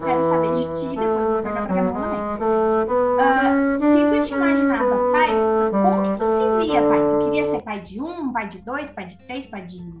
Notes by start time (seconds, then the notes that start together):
0.00 E3
0.95 A3
1.43 G#3
1.68 F#3
1.93 G#3
2.38 A3
2.86 B3
3.35 C#4
3.79 D4
4.30 C#4
4.77 B3
5.25 A3
5.71 G3
6.18 A3
6.67 D3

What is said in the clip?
quero saber de ti e depois vou perguntar para a Camila também. Uh, se tu te imaginava pai, como que tu se via pai? Tu queria ser pai de um, pai de dois, pai de três, pai de